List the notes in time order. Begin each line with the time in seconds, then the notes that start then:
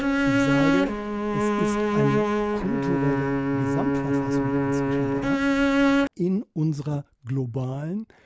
0.00 C#4
0.87 G#3
2.62 C#3
5.22 C#4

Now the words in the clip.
Ich sage, es ist eine kulturelle Gesamtverfassung inzwischen da in unserer globalen